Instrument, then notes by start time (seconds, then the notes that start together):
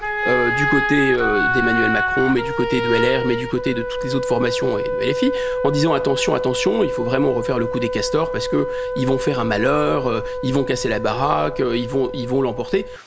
oboe
0.00 G#4
1.18 F#4
2.36 A#4
3.53 B4